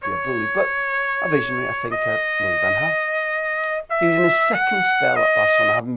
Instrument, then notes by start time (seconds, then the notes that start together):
trumpet
0.01 C#5
1.90 D#5
3.89 E5
4.53 F#5
5.16 D#5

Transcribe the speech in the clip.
be a bully, but a visionary, a thinker, Louis van Gaal. He was in his second spell at Barcelona, having